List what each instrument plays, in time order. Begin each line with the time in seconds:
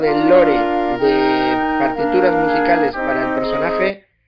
0.00 bassoon D4, clarinet F4, oboe A#4, flute F5
0.98 bassoon D#4, clarinet D#4, flute G5
1.95 bassoon A#3, clarinet D4, flute F5
2.46 oboe G#4
2.92 bassoon C4, clarinet D#4, oboe G4, flute D#5
3.40 oboe D#4, clarinet G#4